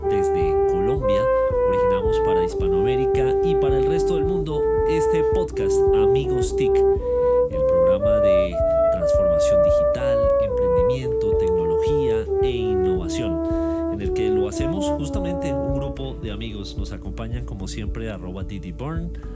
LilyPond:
\new Staff \with { instrumentName = "horn" } { \time 4/4 \tempo 4 = 120 g'2 c''4 b'4 | a'4 g'2.~ | g'4 a'2 g'4~ | g'8 fis'8 g'4 b'4 c''4 |
d''4 e''4 d''2 | cis''4 b'4 a'2~ | a'8 g'8 fis'4 e'2 | fis'4 e'8 d'8 cis'2 | }